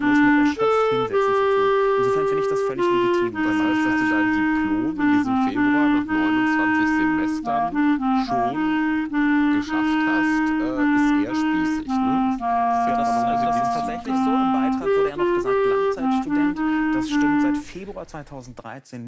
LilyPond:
\new Staff \with { instrumentName = "clarinet" } { \time 4/4 \tempo 4 = 109 d'4 a'4 g'2~ | g'4 f'4 dis'2~ | dis'4 d'8 c'8 d'4 dis'4~ | dis'4. ais8 d'8 c'8 ais8 dis'8~ |
dis'8 d'4 dis'2 d'8~ | d'8 dis'4 c'4 ais4.~ | ais4. c'4. g'8 f'8 | g'4 c'8 d'8 dis'4 d'4 | }